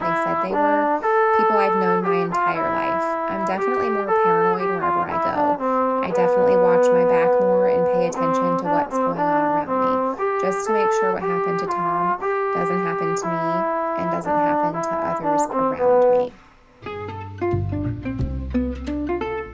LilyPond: \new Staff \with { instrumentName = "trombone" } { \time 4/4 \tempo 4 = 118 e'4 d'4 a'2 | g'8 f'8 e'2 g'4 | a'4 g'8 f'8 e'8 d'8 c'4 | b1 |
c'4 d'8 c'8 d'4 c'4 | g'4 a'4 g'4 f'4 | g'2 e'2 | d'4 e'4 d'8 c'8 b4 | }